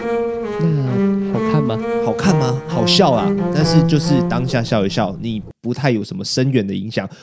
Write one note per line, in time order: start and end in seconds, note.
0.00 0.43 A#3
0.43 0.88 G#3
0.90 1.35 G3
1.35 1.80 A3
1.80 2.26 A#3
2.27 2.70 D#3
2.70 3.15 F3
3.18 3.38 G3
3.38 3.61 F3
3.63 4.04 E3
4.04 4.49 F3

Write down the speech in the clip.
那好看吗？好看吗？好笑啊！但是就是当下笑一笑，你不太有什么深远的影响。